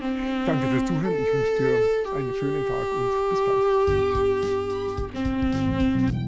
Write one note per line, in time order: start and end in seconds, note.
0.00 1.02 C4
1.04 2.04 A4
2.04 5.09 G4
5.14 6.10 C4